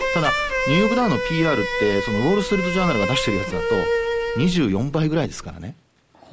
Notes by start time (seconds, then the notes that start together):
0.00 C5
0.24 D5
0.49 C5
1.01 B4
2.49 C5
3.51 A#4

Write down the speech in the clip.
ただ、ニューヨークダウンの PR って、その、ウォールストリートジャーナルが出してるやつだと、24倍ぐらいですからね。